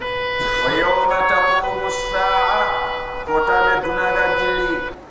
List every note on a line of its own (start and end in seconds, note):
0.00 1.07 B4
1.10 1.62 C#5
1.62 3.26 B4
3.26 3.81 A#4
3.82 4.91 B4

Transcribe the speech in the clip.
wa yawma taqumu as-sa'a kota me dunaga gilli